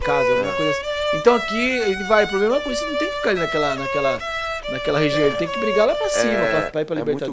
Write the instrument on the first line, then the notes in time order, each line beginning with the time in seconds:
violin
0.01 B4
0.43 C#5
0.82 D5
1.26 E5
1.69 F#5
2.49 D5
3.36 E5
3.76 C#5
4.19 E5
4.63 D5
5.45 C#5
5.88 D5
6.31 E5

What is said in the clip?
casa, alguma é. coisa assim. Então aqui ele vai, o problema é que isso não tem que ficar ali naquela, naquela, naquela região, é. ele tem que brigar lá pra cima, é, pra, pra ir pra é Libertadores.